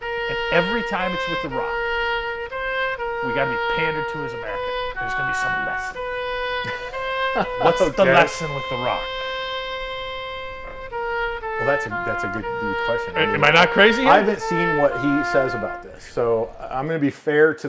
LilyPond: \new Staff \with { instrumentName = "oboe" } { \time 4/4 \tempo 4 = 121 ais'2 c''4 ais'4~ | ais'4 c''4 ais'2~ | ais'4 b'4 fis'2 | b'2 c''4 b'4 |
c''1~ | c''2 ais'4 a'4 | f'4 ais'4. a'8 ais'4~ | ais'4 a'4 f'2 | }